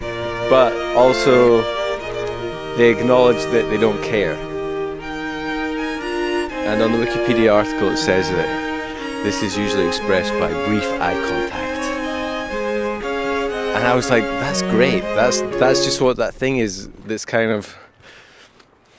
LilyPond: <<
  \new Staff \with { instrumentName = "violin" } { \time 4/4 \tempo 4 = 120 d''4. dis''8 f''4 d''4 | dis''16 d''16 dis''2.~ dis''8~ | dis''2 g''4. gis''8 | ais''4 gis''2 g''4~ |
g''2 ais''4 gis''4~ | gis''4 f''4 g''4 gis''4~ | gis''2 f''4 fis''4 | f''4 dis''2 cis''4 | }
  \new Staff \with { instrumentName = "violin" } { \time 4/4 ais'2 c''4 ais'4~ | ais'1~ | ais'4 g'4 ais'2~ | ais'4 c''4 d''4 ais'4~ |
ais'2. gis'4 | c''4 cis''8 c''8 ais'4 c''8 cis''8 | dis''4 c''4 cis''4 dis''4 | cis''2 c''4 gis'4 | }
  \new Staff \with { instrumentName = "viola" } { \time 4/4 f'2.~ f'8 g'8 | gis'8. f'16 g'2.~ | g'2 dis'2 | f'4 dis'4 f'4 dis'4~ |
dis'1 | gis'2 g'8 f'8 dis'4~ | dis'4 gis'2.~ | gis'4 ais'4 gis'8 fis'8 f'4 | }
  \new Staff \with { instrumentName = "cello" } { \time 4/4 ais,4 ais4 a4 ais4 | ais,4 dis2.~ | dis2. dis'4 | d'4 c'4 ais4 dis'4 |
dis4 dis'4 cis'4 c'4 | gis4 cis'2 c'4~ | c'4 gis4 cis'4 c'4 | cis'4 fis4 gis4 cis4 | }
>>